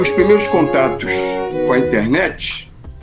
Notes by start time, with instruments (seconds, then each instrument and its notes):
0.00 tuba C#4, horn G#4, flute G#4, violin C#5
0.53 tuba C#3, horn F4
0.99 tuba F#3, horn C#4, flute F#4, violin A#4
1.49 tuba D#3, horn B3, violin B4